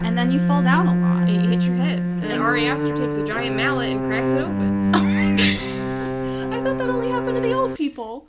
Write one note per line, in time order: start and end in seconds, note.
0.00 2.21 F3
2.21 3.32 D3
3.34 4.44 C3
4.44 5.56 G2
5.57 7.76 C3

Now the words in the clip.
And then you fall down a lot. and you hit your head. And then And- Ari Aster takes a giant mallet and cracks it open. I thought that only happened to the old people.